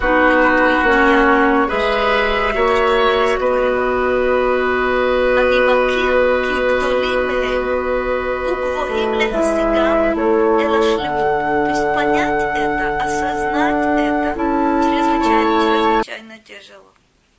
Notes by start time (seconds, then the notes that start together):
0.00 B3 D#4 F#4 B4
0.82 A#3 C#4 C#5
1.67 G#3 G#4 B4 E5
2.53 A#3 F#4 C#5
3.38 B3 B4 D#5
8.88 A3
9.30 G#3 E4 E5
10.14 A3 A4 C#5
10.97 D3 D4 F#5
13.50 D4
14.35 C#4 E4 A5
15.19 A3 C#5